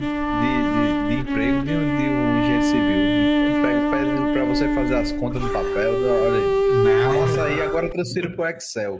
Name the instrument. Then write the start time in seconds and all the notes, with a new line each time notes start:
viola
0.00 D4
1.25 C#4
1.66 D4
5.40 G4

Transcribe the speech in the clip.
de, de, de emprego de um, de um engenheiro civil. Ele pega, pede para você fazer as contas no papel. Olha aí. Não. Passa aí, agora eu transfiro para o Excel.